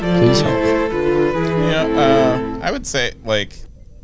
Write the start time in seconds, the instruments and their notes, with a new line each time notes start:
0.00 cello F3, viola F4, violin A4 D5
0.22 cello G3
0.45 cello A3, viola E4, violin C5
0.90 cello D3, viola F4, violin B4
1.32 cello E3, viola E4, violin G#4
1.56 viola D4
1.75 cello A2, viola C4, violin E4 A4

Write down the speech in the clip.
Please help. You know, uh, I would say like,